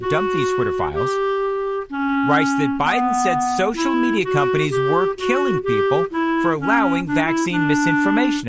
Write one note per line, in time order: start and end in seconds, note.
0.00 0.92 F#4
0.92 1.86 G4
1.90 2.82 C#4
2.82 3.74 B3
3.74 4.21 E4
4.21 4.68 F#4
4.68 5.15 G4
5.17 5.62 F#4
5.62 6.09 G4
6.09 6.56 E4
6.57 7.04 C#4
7.04 7.24 D4
7.24 7.47 E4
7.50 8.43 D4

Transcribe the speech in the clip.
dumped these Twitter files, writes that Biden said social media companies were killing people for allowing vaccine misinformation.